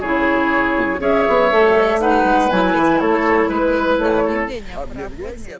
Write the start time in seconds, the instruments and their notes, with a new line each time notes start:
0.00 bassoon C#3, clarinet E4, oboe G#4, flute C#5
0.98 bassoon C#4, clarinet G#4, oboe C#5, flute E5
1.28 bassoon B3
1.50 bassoon A3, clarinet A4
1.99 clarinet D#4, oboe B4, flute F#5
2.24 bassoon G#3
2.50 bassoon F#3, clarinet E4, flute G#5
2.75 bassoon E3
2.99 bassoon A3, oboe A4, flute C#5
3.48 bassoon G#3, oboe B4, flute B4
3.98 bassoon A3, flute C#5
4.25 oboe A4